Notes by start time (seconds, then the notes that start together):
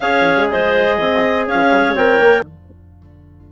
0.00 C#4 G#4 C#5 F5
0.50 G#3 C5 D#5
0.96 C4 D#5
1.46 C#4 C#5 F5
1.94 C4 A#4 G5
2.19 A#3